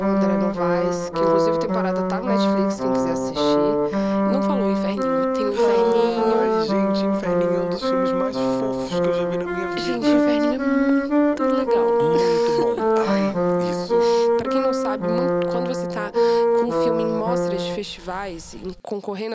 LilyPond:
\new Staff \with { instrumentName = "bassoon" } { \time 4/4 \tempo 4 = 108 g4 f4 e4 fis4 | g4 c4 d4 g4~ | g4 c'4 ais4 a4 | g4 f4 c'4 c4 |
f4 f'4 d'4 cis'4 | d'8 c'8 ais2 a8 g8 | f4 ais4 c'4 f4~ | f4 ais4 e4 f4 | }